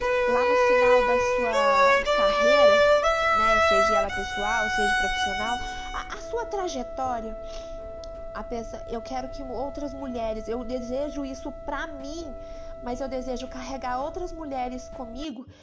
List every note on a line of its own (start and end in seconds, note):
0.00 1.52 B4
1.52 2.02 C#5
2.05 3.03 D5
3.03 4.04 E5
4.08 6.11 F#5
6.11 15.24 E5